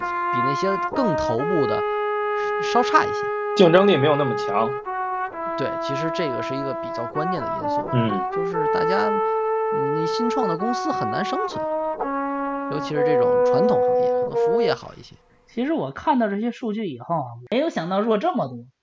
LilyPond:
\new Staff \with { instrumentName = "trombone" } { \time 4/4 \tempo 4 = 130 f'2 dis'4 gis'4~ | gis'1~ | gis'2~ gis'8 fis'4 e'8~ | e'2.~ e'8 fis'8 |
e'8 d'8 e'8 fis'8 g'8 a'4.~ | a'2. fis'4~ | fis'4 dis'4 cis'2 | b2. ais4 | }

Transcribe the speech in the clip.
比那些更头部的稍差一些，竞争力没有那么强。对，其实这个是一个比较关键的因素，嗯，就是大家，嗯，你新创的公司很难生存，尤其是这种传统行业，可能服务业好一些。其实我看到这些数据以后啊，没有想到弱这么多。